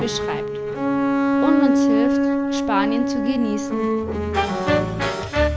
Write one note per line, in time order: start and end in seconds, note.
0.00 0.74 G#3
0.74 3.70 C#4
3.70 4.08 A3
4.12 4.47 G#3
4.47 5.22 F#3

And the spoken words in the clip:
beschreibt und uns hilft, Spanien zu genießen.